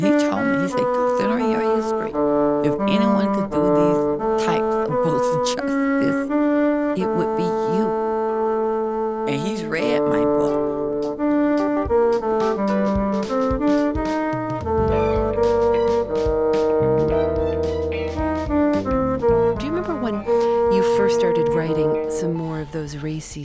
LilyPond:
\new Staff \with { instrumentName = "bassoon" } { \time 4/4 \tempo 4 = 86 d'8 cis'8 b4 a4 d4 | g4 d4 a4 b4 | cis'4 d'4 a2~ | a2 d2 |
d'4 ais8 a8 g4 c'8 d'8 | dis'4 a4 ais4 dis4~ | dis2 dis'8 d'8 c'8 ais8 | gis4 ais2 dis4 | }